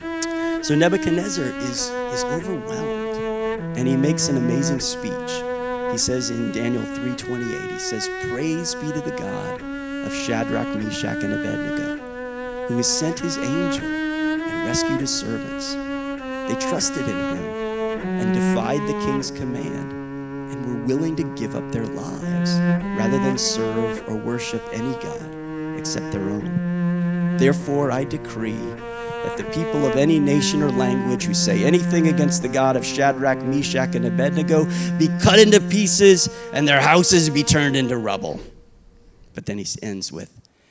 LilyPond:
\new Staff \with { instrumentName = "cello" } { \time 4/4 \tempo 4 = 50 e'8 dis'8 cis'8 b8 a4 e4 | b4 cis'4 fis'4 b4 | cis'4 d'4 b4 cis'8 dis'8 | e'8 cis'4 c'8 cis'8 a8 fis8 gis8 |
cis2~ cis8 f8 g8 a8 | ais4 dis4 f4 ais,4 | ais8 a8 g4 f4 c4 | f2 ais2 | }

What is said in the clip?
So Nebuchadnezzar is, is overwhelmed, and he makes an amazing speech. He says in Daniel 3:28, he says, "Praise be to the God of Shadrach, Meshach, and Abednego, who has sent his angel and rescued his servants. They trusted in him and defied the king's command and were willing to give up their lives rather than serve or worship any God except their own. Therefore, I decree that the people of any nation or language who say anything against the God of Shadrach, Meshach, and Abednego be cut into pieces and their houses be turned into rubble. But then he ends with,